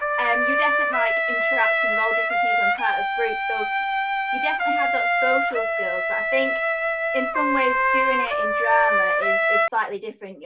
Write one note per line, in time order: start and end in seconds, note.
0.00 0.92 D5
0.92 2.30 E5
2.30 2.76 F5
2.77 4.59 G5
4.59 5.51 F5
5.54 7.34 E5
7.34 8.26 C5
8.29 9.21 D5
9.21 9.68 E5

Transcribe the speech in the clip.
um, you definitely like interacting with all different people and part of groups. So you definitely have those social skills. But I think in some ways doing it in drama is, is slightly different.